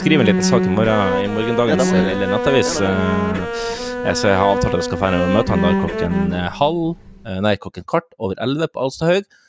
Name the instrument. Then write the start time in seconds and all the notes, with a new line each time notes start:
cello
0.00 F#3
0.86 B3
1.25 A#3
1.71 F#3
2.10 B3
2.74 A#3
2.92 G#3
3.38 A#3
3.77 B3
5.05 C4
5.46 G3
5.90 A3
6.10 G3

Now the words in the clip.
skrive en liten sak i morgen i Ja, morgendagens gjøre. lille nettavis. Ja, uh, så jeg har avtalt at jeg skal dra og møte han der klokken eh, halv eh, Nei, klokken kvart over elleve på Alstahaug.